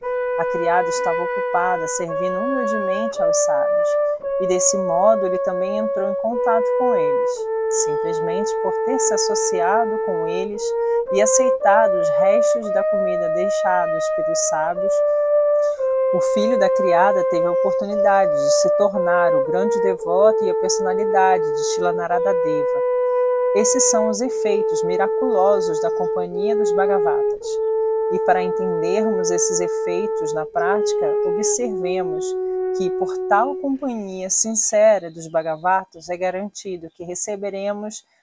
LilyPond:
\new Staff \with { instrumentName = "horn" } { \time 4/4 \tempo 4 = 57 b'2 cis''4 d''4 | cis''2 b'4 a'4~ | a'2 ais'8 c''8 d''4 | dis''2 d''4 c''4~ |
c''4 d''4 c''8 ais'8 a'4~ | a'4 b'2 a'4~ | a'4 gis'4 a'2~ | a'4 gis'4 fis'2 | }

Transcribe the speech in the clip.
A criada estava ocupada servindo humildemente aos sábios, e desse modo ele também entrou em contato com eles, simplesmente por ter se associado com eles e aceitado os restos da comida deixados pelos sábios o filho da criada teve a oportunidade de se tornar o grande devoto e a personalidade de Shilanarada-deva. Esses são os efeitos miraculosos da companhia dos Bhagavatas. E para entendermos esses efeitos na prática, observemos que por tal companhia sincera dos Bhagavatas é garantido que receberemos